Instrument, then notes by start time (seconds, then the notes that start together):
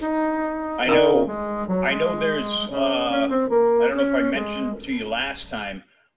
bassoon
0.00 D#4
0.86 D#3
1.26 G#3
1.67 F#3
1.88 G#3
2.69 C#3
3.09 C#4
3.29 C4
3.49 A#3
3.94 C#4
4.34 G#3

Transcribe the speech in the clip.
I know. I know. There's. Uh, I don't know if I mentioned to you last time.